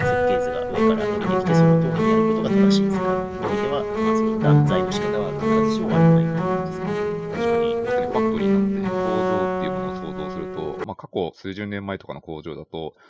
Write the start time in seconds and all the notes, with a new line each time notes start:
0.00 B3
0.76 A3
0.98 G#3
1.25 F#3
1.47 E3
1.97 A3
2.47 G3
2.94 F#3
3.47 G#3
3.95 A3
4.42 D3
4.67 F#3
4.91 G#3
5.41 A3
5.91 E3
6.38 F#3
6.85 G#3
7.36 A#3
7.84 B3
8.13 A3
8.37 G3
8.84 F#3